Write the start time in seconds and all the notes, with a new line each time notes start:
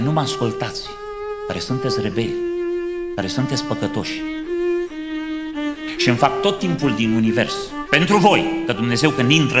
0.00 G4
0.84 G#4
1.68 G4
2.13 F4
3.17 D4
4.02 D#4
4.46 F4
4.90 D#4
5.54 D4
5.76 D#4
5.97 F4
6.16 G4
6.59 C4
6.79 D4
7.03 E4
7.24 F4
7.45 G4
7.70 D4
7.87 G4
8.09 F4
8.29 E4
8.74 G4